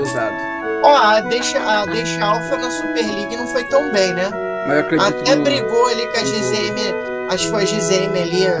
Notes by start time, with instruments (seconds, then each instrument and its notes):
0.00 tuba C#4, horn E4, trumpet C#5, clarinet A5
0.60 tuba A3, clarinet F#5
1.22 tuba B3, horn D#4, trumpet B4
1.84 tuba E3, horn E4, clarinet G#5
2.47 tuba E4
2.75 tuba D#4
3.05 tuba C#4, trumpet C#5
3.37 tuba B3
3.68 tuba A#3, horn F#4, clarinet F#5
4.29 tuba F#3, trumpet A#4, clarinet E5
4.90 tuba B3, trumpet B4, clarinet D#5
5.54 tuba A3
6.13 tuba G#3, horn G#4
6.74 tuba B3, horn A4
7.03 horn F#4
7.35 tuba E3, horn G#4, clarinet E5
8.29 horn A4, clarinet F#5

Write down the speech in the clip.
ousado. Ó, a deixa, a deixa Alpha na Super League não foi tão bem, né? Mas eu acredito Até no... brigou ali com a GZM. Acho que foi a GZM ali.